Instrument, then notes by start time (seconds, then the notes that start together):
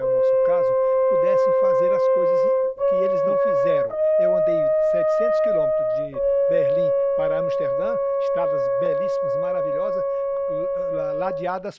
horn
0.00 C5
2.77 C#5
3.89 D#5
6.13 C#5